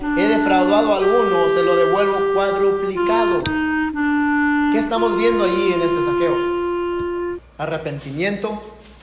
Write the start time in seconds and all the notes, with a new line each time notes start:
0.01 D4
0.98 G4
2.94 F4
3.42 D#4
3.92 D4
4.94 F4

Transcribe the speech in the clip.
he defraudado a alguno, se lo devuelvo cuadruplicado. ¿Qué estamos viendo allí en este saqueo? Arrepentimiento,